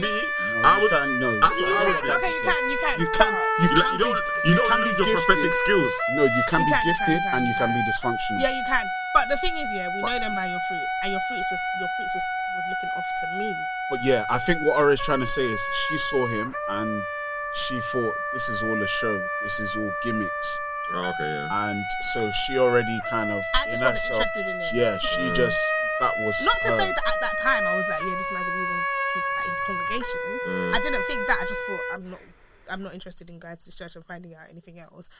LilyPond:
\new Staff \with { instrumentName = "trumpet" } { \time 4/4 \tempo 4 = 60 d''4. cis''8 b'4 a'4 | d''4 b'4 e''8 a''8 g''4 | fis''1~ | fis''2. cis''4~ |
cis''8 d''2.~ d''8~ | d''4 fis''2 e''4~ | e''4 dis''4 e''4 dis''4 | cis''2 b'2 | }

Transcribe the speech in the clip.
me, No, I you would. can't. No, That's you what I would can. Okay, you can. You can. You can. but- You, You, like, can you don't. be, You, don't can lose your gifted. prophetic skills. No, you can You be can, you can, gifted you can, and you you can be dysfunctional. Yeah, you can. But the thing is, yeah, we know them by your fruits, and your fruits was your fruits was was looking off to me. But yeah, I think what Aura's trying to say is she saw him and she thought this is all a show. This is all gimmicks. Oh, okay, yeah. And so she already kind of I just in wasn't herself, interested in it. Yeah, she just that was Not to her. say that at that time I was like, yeah, this man's abusing people like his congregation. Mm. I didn't think that. I just thought I'm not I'm not interested in going to this church and finding out anything else.